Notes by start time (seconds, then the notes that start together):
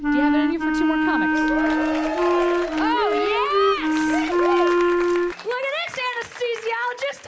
0.00 D4
0.57 D#4
2.14 F4
2.67 D#4
2.94 G#4
3.49 G4
3.76 D#4
4.28 F4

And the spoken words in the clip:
Do you have it in you for two more comics? Oh yes! Look at this anesthesiologist.